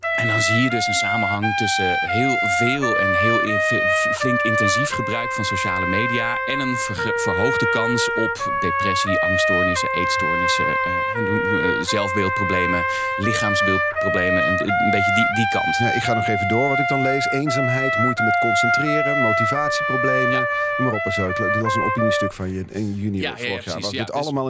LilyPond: \new Staff \with { instrumentName = "trumpet" } { \time 4/4 \tempo 4 = 86 e''4 f''4 g''4 f''4 | d''4 dis''4 d''4 c''4~ | c''2 ais'2 | cis''4 dis''4 c''2 |
ais'4 c''2 d''4 | dis''4 f''4 g''4 f''4~ | f''4 e''4 f''4 e''4 | d''2 e''8 d''8 c''8 d''8 | }